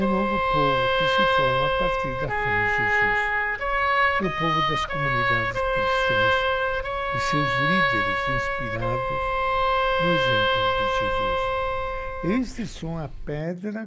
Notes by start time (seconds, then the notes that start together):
0.00 C5
2.28 G#4
3.59 C#5
4.22 D#5
4.88 C#5
5.54 C5
6.83 C#5
8.80 C5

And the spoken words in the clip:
o novo povo que se forma a partir da fé em Jesus. É o povo das comunidades cristãs e seus líderes inspirados no exemplo de Jesus. Estes são a pedra